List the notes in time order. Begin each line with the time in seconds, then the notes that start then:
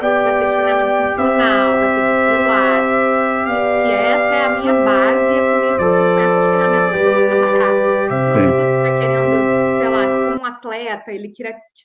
0.00 B3 G4 D5 G5
1.17 C4 C5 E5
3.46 B3 D5 F5
4.61 C4 C5 E5
5.78 F3 A4 D5
6.91 G3 G4 B4
8.09 C3 C5 E5
9.25 C4